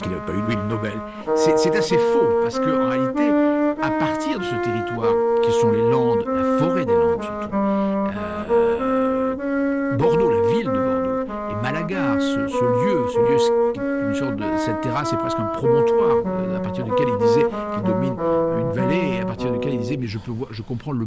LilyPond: \new Staff \with { instrumentName = "bassoon" } { \time 4/4 \tempo 4 = 96 gis2 dis4 ais4 | c'4 d'4 dis'4 f'4 | ais2 c'4 ais8 gis8 | g4 gis8 ais8 c'4 cis'4 |
ais4 c'4 gis4 cis'4 | b4 ais4 cis'4 dis'4 | e'4 ais4 fis4 b8 ais8 | gis8 fis8 e4 fis4 b,4 | }